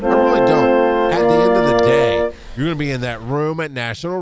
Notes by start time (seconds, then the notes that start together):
0.00 A3 C4 F4 C5
1.12 A#3 D5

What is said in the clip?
I really don't. At the end of the day, you're going to be in that room at National